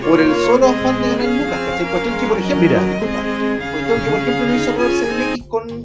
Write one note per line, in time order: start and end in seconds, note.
0.00 0.59 A#3
0.00 0.60 A#3
0.00 0.60 F4
0.00 0.60 C#5
0.60 1.19 G#3
0.60 1.19 C4
0.60 1.78 G#4
0.60 1.20 D#5
1.19 2.97 C#4
1.19 1.48 C#4
1.19 2.39 F5
1.48 1.77 C4
1.81 2.09 A#3
1.81 2.99 A#4
2.09 2.39 G#3
2.39 2.98 F#3
2.39 3.59 D#5
2.99 3.58 G#3
2.99 3.60 C4
2.99 5.36 G#4
3.58 4.75 C#3
3.58 4.48 C#4
3.58 4.78 F5
4.48 4.77 D#4
4.75 5.04 C#4
4.75 5.07 F4
4.75 5.36 G#5
5.10 5.36 C4
5.10 5.36 D#4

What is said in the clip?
por el solo afán de ganar lucas. ¿Cachai? Cuestión que, por ejemplo, disculpa, Cuestión que, por ejemplo, no hizo Robert Zemeckis con,